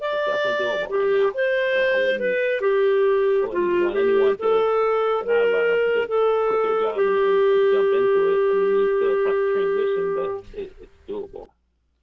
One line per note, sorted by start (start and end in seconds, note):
0.00 0.87 D5
0.89 1.32 G4
1.33 2.19 C5
2.19 2.60 B4
2.60 3.47 G4
3.51 3.91 F4
3.91 4.35 G4
4.38 5.24 A4
5.24 6.08 A#4
6.08 6.95 A4
6.95 10.43 G4